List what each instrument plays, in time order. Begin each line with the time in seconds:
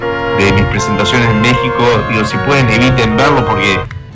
0.00 bassoon A#3, trombone C#4, trumpet F4, oboe A#4
0.75 bassoon A3, trombone F4, trumpet C5, oboe F5
1.53 bassoon A#3, oboe C#5
1.92 bassoon G#3
2.29 bassoon F#3, trombone F#4, trumpet A#4
2.66 bassoon F3
3.07 bassoon D#3, oboe D#5
3.45 trumpet C5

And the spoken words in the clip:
de mis presentaciones en México, digo, si pueden eviten verlo porque